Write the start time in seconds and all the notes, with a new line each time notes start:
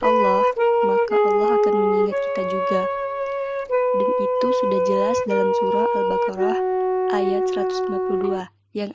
0.01 B4
0.56 A#4
1.07 G#4
2.09 C#5
3.68 B4
5.26 A#4
6.32 F#4